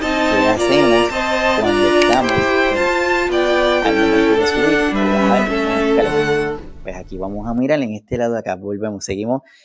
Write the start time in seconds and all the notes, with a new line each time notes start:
0.00 C4 D#4 D#5 A5
0.43 C5
0.55 A#3 F4 D5 A#5
1.09 C4 C5 D#5 A5
1.61 D4 F4 D5 A#5
2.19 E4 G4 C5 G5
2.74 F4 A5
3.28 B3 D5 G5
3.82 C#4 E4 A4
4.37 D4 F#5
4.91 G3 B4 E5
5.18 C#4
5.36 B3
5.47 A3 C#4 A4
6.01 D3 A3 F#5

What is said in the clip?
¿Qué hacemos cuando estamos en al momento de subir o bajar una escalera? Pues aquí vamos a mirar en este lado de acá, volvemos, seguimos.